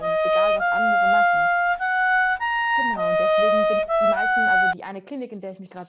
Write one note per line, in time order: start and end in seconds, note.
0.00 0.58 D#5
0.58 1.77 F5
1.78 2.37 F#5
2.39 2.96 A#5
2.96 3.85 D#5
3.87 4.15 E5
4.15 4.73 F#5